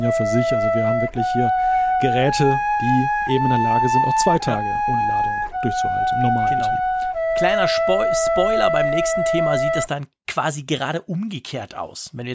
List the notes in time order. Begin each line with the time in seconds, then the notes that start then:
0.00 E5
1.14 F#5
2.22 G#5
3.28 A5
4.39 G#5
5.51 F#5
7.13 E5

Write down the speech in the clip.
ja für sich. Also wir haben wirklich hier Geräte, die eben in der Lage sind, auch zwei Tage ja. ohne Ladung durchzuhalten im Normalbetrieb. Genau. Kleiner Spo Spoiler, beim nächsten Thema sieht das dann quasi gerade umgekehrt aus, wenn wir